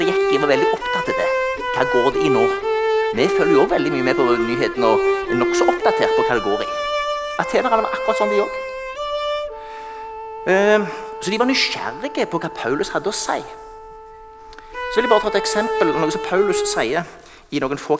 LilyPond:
\new Staff \with { instrumentName = "violin" } { \time 4/4 \tempo 4 = 114 g'4 a'8 b'8 c''4 b'4 | g'4 a'4 g'4 f'4~ | f'4 g'4 f'4 a'4 | d''2 c''2~ |
c''4 d''4 a'2~ | a'1~ | a'1 | b'4 a'2 gis'4 | }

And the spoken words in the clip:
det gikk i, var veldig opptatt av det. Hva går det i nå? Vi følger jo også veldig mye med på nyhetene og er nokså oppdatert på hva det går i. Atenerne var akkurat sånn, de òg. Ehm, så de var nysgjerrige på hva Paulus hadde å si. Så vil jeg bare ta et eksempel, noe som Paulus sier i noen få